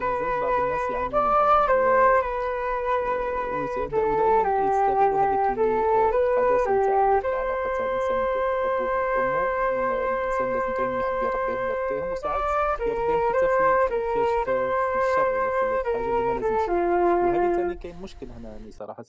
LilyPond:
\new Staff \with { instrumentName = "flute" } { \time 4/4 \tempo 4 = 108 b'2 d''4 c''4 | b'2. a'4 | g'2 a'4 b'4 | g'4 c''2.~ |
c''1~ | c''2 d''4 ais'4 | c''4 ais'4 c''2~ | c''8 ais'4 a'8 f'2 | }